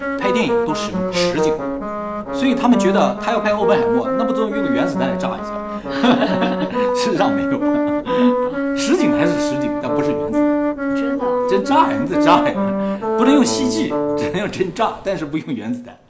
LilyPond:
\new Staff \with { instrumentName = "bassoon" } { \time 4/4 \tempo 4 = 134 cis'8 b8 ais8 gis8 fis8 f8 dis8 cis8 | gis4 cis4 g4 gis4 | ais4 c'4 cis'4 fis4 | gis4 cis4 fis4 b4 |
cis'4 d'4 b4 cis'4 | d'2 d4 d'4 | cis'4 b4 cis'4 d'4 | g4 a4 a,4 d4 | }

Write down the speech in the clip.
拍电影都使用实景的，所以他们觉得他要拍欧本海默，那不都用个原子弹来炸一下？事 实上没有，实景还是实景，但不是原子弹，真的？真炸呀！你得炸呀，不能用 CG，只能用真炸，但是不用原子弹。